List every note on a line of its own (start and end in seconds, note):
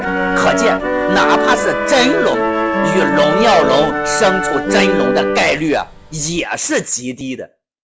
0.00 0.80 F#3
0.00 0.80 C#4
0.00 0.80 A#4
0.00 0.38 F#5
0.44 0.79 E5
0.79 1.19 B3
0.79 1.57 D4
0.79 1.57 F#4
0.79 2.32 D5
1.19 1.56 A3
1.56 1.95 G#3
1.56 3.12 E4
1.56 2.33 B4
1.96 2.29 E3
2.29 2.68 A3
2.29 4.64 A4
2.29 3.09 C#5
2.73 3.09 G3
3.09 3.48 F#3
3.09 3.88 A3
3.09 3.86 D5
3.50 3.88 E3
3.88 4.65 D3
3.88 5.42 D4
3.88 4.64 F#5
4.64 5.42 G3
4.64 5.45 G4
4.64 5.41 B4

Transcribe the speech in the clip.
可见。哪怕是真龙与龙尿龙生出真龙的概率啊，也是极低的。